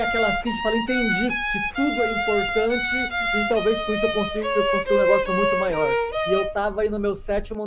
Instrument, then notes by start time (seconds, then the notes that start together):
violin
0.00 F5
0.45 A#5
0.87 F#5
1.29 G#5
1.74 F5
2.69 F#5
3.10 F5
3.55 D#5
4.42 C#5
4.85 C5
5.25 C#5
5.72 A#4
6.11 D#5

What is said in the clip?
aquela ficha, fala, entendi que tudo é importante e talvez com isso eu consiga construir um negócio muito maior e eu estava aí no meu sétimo